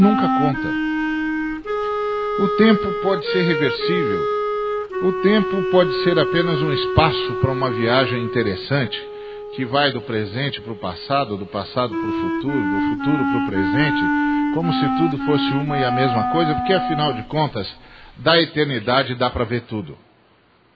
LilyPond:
\new Staff \with { instrumentName = "clarinet" } { \time 4/4 \tempo 4 = 111 c'4 dis'2 gis'4~ | gis'2 ais'4 gis'4~ | gis'4 fis'2.~ | fis'1 |
gis'1~ | gis'2 e'4 d'4 | cis'4 d'2 c'4 | cis'4 b2. | }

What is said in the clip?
nunca conta. O tempo pode ser reversível, o tempo pode ser apenas um espaço para uma viagem interessante, que vai do presente para o passado, do passado para o futuro, do futuro para o presente, como se tudo fosse uma e a mesma coisa, porque afinal de contas, da eternidade dá para ver tudo.